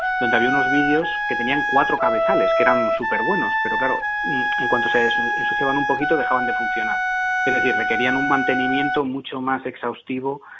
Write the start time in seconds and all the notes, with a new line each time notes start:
0.00 F#5
1.00 G#5
1.99 E5
3.01 A5
4.00 G#5
6.00 F#5